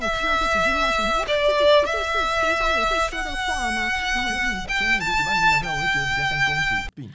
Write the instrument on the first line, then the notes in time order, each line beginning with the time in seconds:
violin
0.00 E5
1.27 D5
1.86 E5
3.11 F#5
4.68 G5
5.00 A5
5.63 G5